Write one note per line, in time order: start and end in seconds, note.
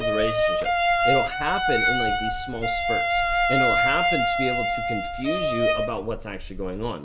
0.00 0.64 D#5
0.64 1.29 F5
1.29 2.61 F#5
2.61 5.24 F5
5.24 5.90 D#5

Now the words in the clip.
of the relationship, it'll happen in like these small spurts. And it'll happen to be able to confuse you about what's actually going on.